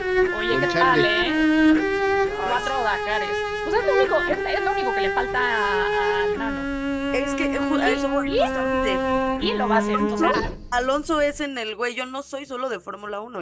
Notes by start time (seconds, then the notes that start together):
0.00 F#4
0.26 F4
1.25 D#4
1.78 G4
2.27 G#4
3.80 G4
4.06 F4
4.34 G4
5.35 G#4
6.35 C#4
8.38 C4
9.41 G#3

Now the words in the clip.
Oye, Don ¿qué Charlie. tal, eh? No, Cuatro Dakares. Pues es lo único, es, es lo único que le falta a- al nano. Es que eh, a ¿Y- eso voy, y? justamente. Y lo va a hacer. O Alonso, sea, Alonso es en el güey, yo no soy solo de Fórmula 1,